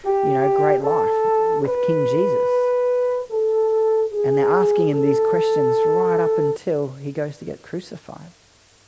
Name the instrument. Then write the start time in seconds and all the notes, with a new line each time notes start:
horn
0.03 G4
0.82 A4
1.64 B4
3.30 A4
4.11 G#4
4.92 A4